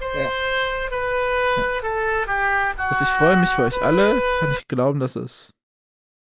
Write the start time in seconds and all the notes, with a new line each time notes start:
0.00 C5
0.91 B4
1.82 A4
2.27 G4
2.77 F#4
3.71 B4